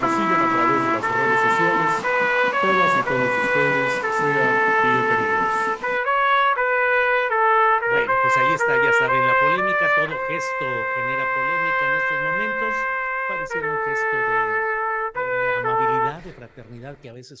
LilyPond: \new Staff \with { instrumentName = "trumpet" } { \time 4/4 \tempo 4 = 119 e'2 a'2 | b'4 cis''4 b'2 | a'2.~ a'8 b'8 | cis''4 b'4. a'4 ais'8 |
c''4 ais'4 c''4 d''4 | c''1~ | c''2~ c''8. ais'16 a'4~ | a'2 b'4 a'4 | }